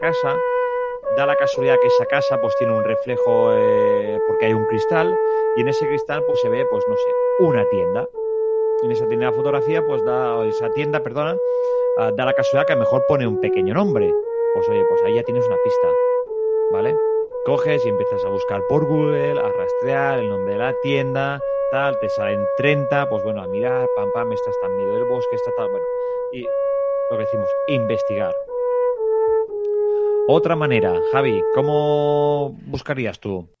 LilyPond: \new Staff \with { instrumentName = "horn" } { \time 4/4 \tempo 4 = 59 b'4 cis''8 b'8 cis''4 b'4 | a'2 b'2 | a'2. b'4 | cis''4 fis'8 gis'8 ais'4 b'4 |
a'4 b'2.~ | b'4 cis''2 b'4~ | b'2 cis''2 | b'8 a'8 gis'4 a'2 | }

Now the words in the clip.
casa, da la casualidad que esa casa pues tiene un reflejo eh, porque hay un cristal y en ese cristal pues se ve pues no sé una tienda. En esa tienda de fotografía pues da esa tienda perdona uh, da la casualidad que a lo mejor pone un pequeño nombre. Pues oye pues ahí ya tienes una pista vale coges y empiezas a buscar por Google a rastrear el nombre de la tienda tal te salen 30 pues bueno a mirar pam pam esta está en medio del bosque esta tal bueno y lo que decimos investigar otra manera, Javi, ¿cómo buscarías tú?